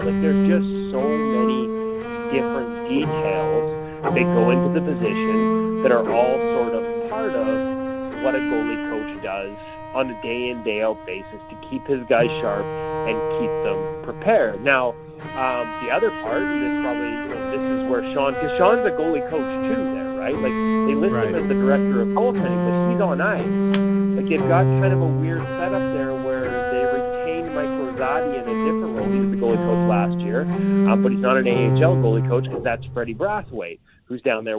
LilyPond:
\new Staff \with { instrumentName = "double bass" } { \time 4/4 \tempo 4 = 59 g4 a4 ais4 dis4 | f4 a4 ais4 c'4 | d'4 dis'2. | dis2. dis'4 |
d'4 c'4 b4 c'4 | a4 g4 f4 g4 | c4 c'4 b4 c'8 b8 | a8 g8 f4 g4 c4 | }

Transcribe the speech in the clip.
Like there's just so many different details that go into the position that are all sort of part of what a goalie coach does on a day in day out basis to keep his guys sharp and keep them prepared. Now, um, the other part, and this probably, you know, this is where Sean, because Sean's a goalie coach too, there, right? Like they list right. him as the director of goaltending, but he's on ice. Like they've got kind of a weird setup there where they retained Mike Rosati in a different role. He was the goalie coach last year, um, but he's not an AHL goalie coach because that's Freddie Brathwaite, who's down there